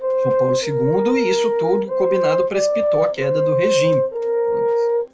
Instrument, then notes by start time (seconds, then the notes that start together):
horn
0.00 C5
0.62 A#4
1.87 C5
2.52 D5
3.17 C5
4.11 A#4